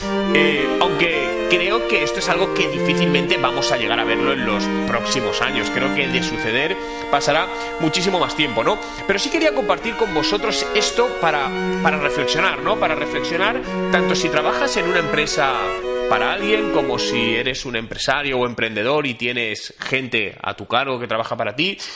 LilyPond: <<
  \new Staff \with { instrumentName = "violin" } { \time 4/4 \tempo 4 = 110 d''4 dis''4 f''8 dis''8 d''4 | c''2 d''4 ais'4 | dis''2 f''4 g''4 | f''1~ |
f''2 fis''4 f''4 | fis''2 dis''4 b'4~ | b'4 cis''4 dis''4 e''4 | fis''8 e''8 dis''4 cis''4 b'4 | }
  \new Staff \with { instrumentName = "violin" } { \time 4/4 ais'8 a'8 g'4 c''4 ais'4~ | ais'4 a'4 ais'4 f'4 | ais'4 c''4 ais'2~ | ais'1~ |
ais'4 gis'4 ais'8 b'8 cis''4~ | cis''4 ais'4 b'4 fis'4~ | fis'4 ais'4 b'2 | cis''4 b'4 gis'2 | }
  \new Staff \with { instrumentName = "viola" } { \time 4/4 g'8 f'8 dis'8 d'8 f'2 | g'4 f'2 d'4 | dis'4 gis'4 d'4 dis'4 | d'1~ |
d'2 dis'4 gis'4 | fis'2. dis'4~ | dis'4 fis'2 gis'4 | fis'2 e'4 dis'4 | }
  \new Staff \with { instrumentName = "cello" } { \time 4/4 g4 c'8 ais8 a4 ais4 | dis4 f4 ais4. gis8 | g4 gis8 ais8 gis8 g8 f8 dis8 | ais1~ |
ais2 dis'4 cis'8 b8 | ais4 fis4 b4 b,4~ | b,4 fis4 b4 ais8 gis8 | ais4 b4 cis'4 gis4 | }
>>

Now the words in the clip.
Eh, aunque creo que esto es algo que difícilmente vamos a llegar a verlo en los próximos años. Creo que de suceder pasará muchísimo más tiempo, ¿no? Pero sí quería compartir con vosotros esto para para reflexionar, ¿no? Para reflexionar tanto si trabajas en una empresa para alguien como si eres un empresario o emprendedor y tienes gente a tu cargo que trabaja para ti.